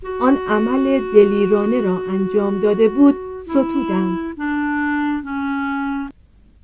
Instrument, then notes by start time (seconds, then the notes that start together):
clarinet
0.02 F#4
3.46 E4
4.36 D4
5.22 C#4